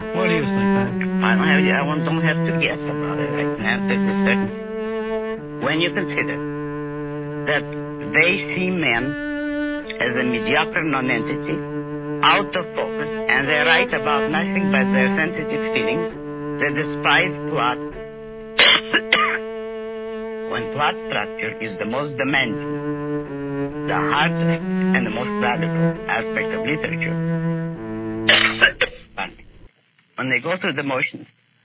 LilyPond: \new Staff \with { instrumentName = "cello" } { \time 4/4 \tempo 4 = 67 a8 g8 fis4 e4 d4 | g4 a4 d2~ | d2 d'4 a4 | d2 a4 b8 a8 |
g4 a4 d2 | a1~ | a4 d4 cis8 d8 e8 fis8 | gis8 e8 a4 e4 a,4 | }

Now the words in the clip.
What do you think, Dan? I don't have, I won't- don't have to guess about it. I can answer it with certainty. When you consider that they see men as a mediocre nonentity, out of focus, and they write about nothing but their sensitive feelings, they despise plot. when plot structure is the most demanding, the hardest, and the most valuable aspect of literature, when they go through the motions